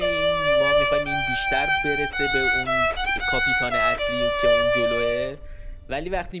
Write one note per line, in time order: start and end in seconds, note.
0.00 1.05 D5
1.05 2.11 G5
2.12 2.65 F#5
2.66 2.92 E5
2.96 3.05 F#5
3.05 3.19 G5
3.20 3.70 F#5
3.70 3.97 E5
3.98 5.31 D5